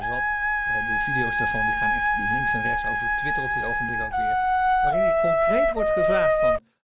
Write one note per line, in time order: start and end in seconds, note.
0.00 4.11 G#5
4.11 4.91 F#5
4.91 5.73 E5
5.75 6.58 D#5